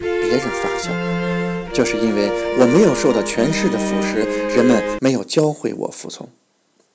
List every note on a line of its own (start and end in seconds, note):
0.00 0.40 F4
0.00 0.83 F4
0.00 0.43 A4
0.00 1.69 F5
0.40 0.82 G4
0.40 0.85 A#4
0.83 1.66 F3
0.83 1.67 A4
0.83 1.65 C5
1.65 2.50 A#3
1.65 3.33 F4
1.65 4.14 A#4
1.65 3.33 D5
2.50 3.34 G#3
3.33 4.16 G3
3.33 4.99 D#4
3.33 4.16 D#5
4.14 4.99 G#3
4.14 4.98 G#4
4.14 4.99 C5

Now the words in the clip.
别人发笑，就是因为我没有受到权势的腐蚀，人们没有教会我服从。